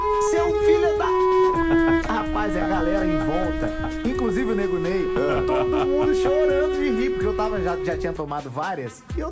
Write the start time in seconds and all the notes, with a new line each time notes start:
0.00 G#4
1.02 F#4
1.53 E4
2.04 D#4
4.08 F#4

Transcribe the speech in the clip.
seu filho da. Rapaz, a galera em volta, inclusive o Nego Ney, todo mundo chorando de rir, porque eu tava, já, já tinha tomado várias, e eu